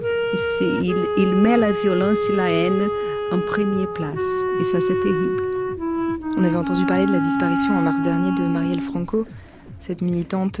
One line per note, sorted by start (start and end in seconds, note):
0.00 0.82 A#4
0.86 4.13 G#4
4.13 5.76 F#4
5.76 6.18 E4
6.19 6.58 D#4
6.58 9.04 C#4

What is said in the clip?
Il, il, met la violence et la haine en première place. Et ça, c'est terrible. On avait entendu parler de la disparition en mars dernier de Marielle Franco, cette militante